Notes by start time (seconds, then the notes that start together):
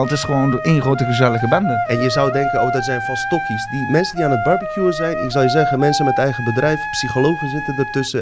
0.01 D#5
0.93 F5
1.38 G5
1.63 F5
1.85 D#5
2.32 F5
2.76 G5
3.66 G#5
4.15 F5
4.60 D#5
5.31 F5
5.78 G5
6.24 G#5